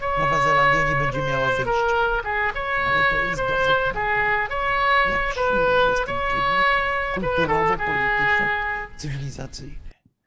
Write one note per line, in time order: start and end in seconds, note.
0.00 1.13 C#5
1.13 1.65 C5
1.65 2.22 A#4
2.24 2.52 G#4
2.54 3.37 C#5
3.37 3.93 C5
3.94 4.49 G#4
4.49 5.34 C#5
5.36 6.06 B4
6.06 7.20 C#5
7.21 7.47 B4
7.47 7.76 A4
7.78 8.91 G#4